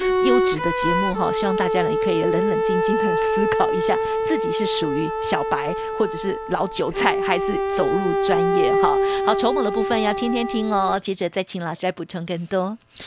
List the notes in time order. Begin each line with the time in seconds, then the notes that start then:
0.00 F#4
0.57 B4
1.14 A4
6.93 G4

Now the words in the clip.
优质的节目哈，希望大家呢可以冷冷静静的思考一下，自己是属于小白或者是老韭菜，还是走入专业哈。好，筹码的。部分要天天听哦，接着再请老师来补充更多。